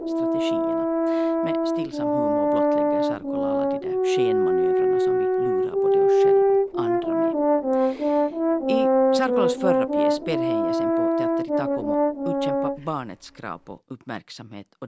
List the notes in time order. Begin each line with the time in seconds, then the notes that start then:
0.00 E4
1.91 D4
3.21 C#4
3.81 F#4
5.71 G4
6.73 F4
7.02 E4
7.33 D4
7.62 C4
7.99 D4
8.31 E4
8.60 C4
9.23 B3
9.56 C4
9.87 D4
10.21 E4
11.47 D4
11.62 C#4
11.81 D4
12.13 C#4